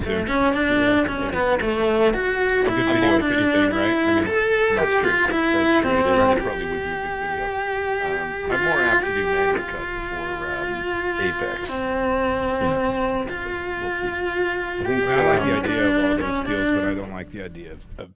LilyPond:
\new Staff \with { instrumentName = "cello" } { \time 4/4 \tempo 4 = 113 a8 cis'8 d'4 cis'8 b8 a4 | fis'4 e'4 d'4 e'4 | a'4 g'8 f'8 e'4 c'4 | g'1 |
f'4 g'4 f'2~ | f'2 c'2~ | c'4 f'2. | g'4 cis'8 d'4 cis'8 d'4 | }